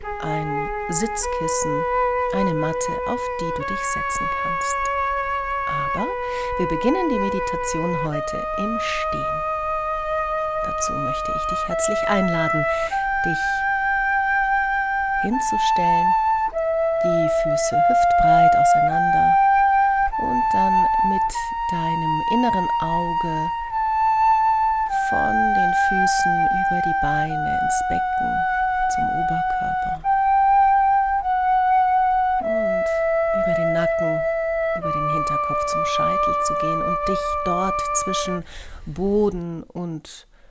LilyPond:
\new Staff \with { instrumentName = "flute" } { \time 4/4 \tempo 4 = 50 gis'4 b'2 cis''4~ | cis''4 b'4.~ b'16 dis''4~ dis''16~ | dis''4.~ dis''16 e''4 g''4~ g''16~ | g''8. a''4 e''4 f''4 g''16~ |
g''8. a''4 ais''2 a''16~ | a''8. g''2 fis''4~ fis''16~ | fis''4 g''4 fis''4 e''4~ | e''4 d''2. | }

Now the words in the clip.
ein Sitzkissen, eine Matte, auf die du dich setzen kannst. Aber wir beginnen die Meditation heute im Stehen. Dazu möchte ich dich herzlich einladen, dich hinzustellen, die Füße hüftbreit auseinander und dann mit deinem inneren Auge von den Füßen über die Beine ins Becken zum Oberkörper und über den Nacken über den Hinterkopf zum Scheitel zu gehen und dich dort zwischen Boden und